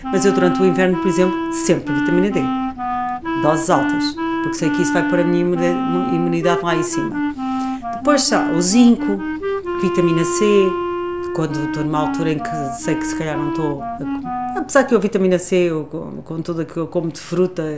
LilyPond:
\new Staff \with { instrumentName = "clarinet" } { \time 4/4 \tempo 4 = 131 c'2 e'2 | d'4 c'4 b4 e'4 | d'4 e'4 d'2 | c'2 g'8 f'8 e'8 d'8 |
c'4 ais8 c'8 d'4 c'8 d'8 | dis'8 g'8 f'2.~ | f'4 dis'4 cis'4 ais4 | dis'4 e'4 ais8 cis'8 b4 | }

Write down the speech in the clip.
mas eu durante o inverno, por exemplo, sempre vitamina D. Doses altas, porque sei que isso vai pôr a minha imuni- imunidade lá em cima. Depois, o zinco, vitamina C, quando estou numa altura em que sei que se calhar não estou. a Apesar que eu, vitamina C, eu, com, com tudo que eu como de fruta